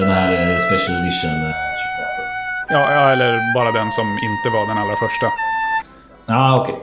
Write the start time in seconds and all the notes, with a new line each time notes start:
0.00 E5
0.86 F#5
2.67 G5
3.59 A#5
5.37 A5